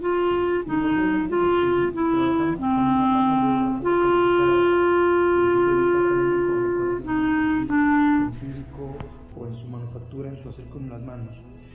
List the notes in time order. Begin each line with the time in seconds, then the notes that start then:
0.00 F4
0.65 D#4
1.28 F4
1.93 E4
2.58 C4
3.81 F4
7.03 D#4
7.66 D4